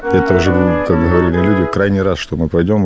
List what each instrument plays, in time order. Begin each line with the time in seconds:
0.00 bassoon A#3, clarinet C#4, oboe F#4, flute F#5
0.25 flute E5
0.43 bassoon B3, clarinet D4, flute D5
0.65 oboe G#4
0.88 bassoon C#4, clarinet E4, oboe A4, flute C#5
1.08 bassoon D#4, clarinet F#4
1.31 bassoon E4, oboe G#4, clarinet G#4, flute B4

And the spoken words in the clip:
это уже, как говорили люди, крайний раз, что мы пойдем